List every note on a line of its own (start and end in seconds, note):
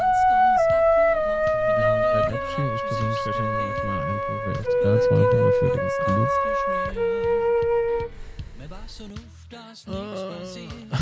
0.00 0.57 F#5
0.57 1.14 E5
1.14 2.29 D#5
2.31 4.62 C#5
4.64 5.75 B4
5.75 6.91 C#5
6.95 8.10 A#4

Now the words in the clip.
es Bergabschied, ich persönlich rechne maximal einen Punkt für FCK, zwei Punkte für den Club.